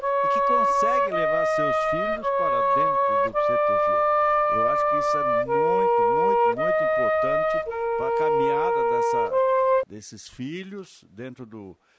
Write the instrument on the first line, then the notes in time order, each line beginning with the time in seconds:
saxophone
0.00 C#5
1.10 D#5
2.20 C#5
3.33 D5
5.45 A#4
6.56 D#5
7.66 A#4
9.29 C5